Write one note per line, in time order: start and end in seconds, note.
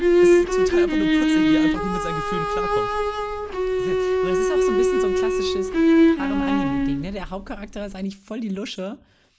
0.00 0.44 F4
0.47 0.69 F#4
0.70 0.88 F4
0.88 1.75 D#4
1.75 3.50 G#4
3.53 5.72 F#4
5.74 6.16 E4
6.16 7.04 C#4